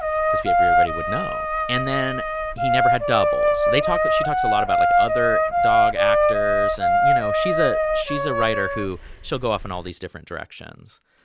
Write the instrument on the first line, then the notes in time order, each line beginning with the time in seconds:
flute
0.00 D#5
0.44 F5
0.86 D#5
2.56 F5
2.99 D5
3.82 D#5
4.23 F#5
4.66 F5
5.07 D#5
5.50 F5
5.95 D5
6.33 D#5
6.79 F5
7.20 D#5
8.05 C#5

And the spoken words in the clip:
because everybody would know. And then he never had doubles. They talk. She talks a lot about like other dog actors, and you know, she's a she's a writer who she'll go off in all these different directions.